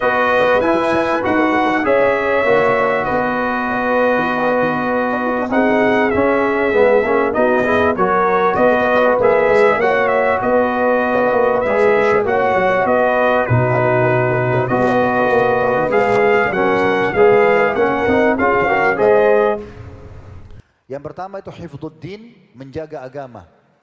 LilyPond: <<
  \new Staff \with { instrumentName = "trumpet" } { \time 4/4 \tempo 4 = 98 dis''4 gis''4 fis''4 e''4~ | e''4 dis''2.~ | dis''4 fis''4 e''2 | dis''4 cis''4 dis''4 e''4 |
fis''8 e''8 dis''2 e''4 | fis''4 dis''4 b'2 | dis''2 f''4 fis''4 | f''4 fis''4 f''4 dis''4 | }
  \new Staff \with { instrumentName = "horn" } { \time 4/4 b'2. cis''4~ | cis''4 b'2.~ | b'4 gis'2. | fis'8 gis'8 ais'4 b'2 |
cis''4 b'2. | cis''4 b'4 fis'2 | b'2. ais'4 | b'4 ais'4 gis'8 ais'8 c''4 | }
  \new Staff \with { instrumentName = "trombone" } { \time 4/4 fis'4 e'4 fis'4 gis'4 | fis'1~ | fis'4 dis'4 cis'4 b8 cis'8 | dis'8 e'8 fis'2 gis'4 |
fis'2. gis'4 | fis'2 dis'2 | fis'2 gis'4 cis'4 | gis'4 cis'8 dis'8 f'8 fis'8 gis'4 | }
  \new Staff \with { instrumentName = "tuba" } { \time 4/4 b4 e'4 dis'4 cis'4 | ais4 b2.~ | b4 c'4 cis'4 gis8 ais8 | b4 fis4 b4 ais8 gis8 |
ais4 b4. ais8 gis4 | ais8 fis8 b4 b,2 | b4 ais4 gis4 fis4 | gis4 ais8 c'8 cis'4 gis4 | }
>>